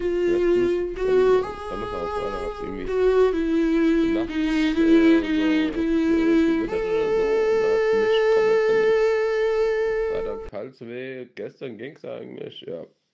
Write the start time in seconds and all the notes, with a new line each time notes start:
0.00 F4
0.97 F#4
1.42 G#4
2.87 F#4
3.32 E4
4.28 D#4
4.75 E4
5.22 D#4
5.75 E4
6.68 A4